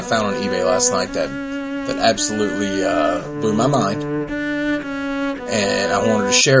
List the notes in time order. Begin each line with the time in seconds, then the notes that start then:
0.00 B3
1.07 C#4
2.16 D4
3.21 D3
4.28 D4
4.82 C#4
5.38 B3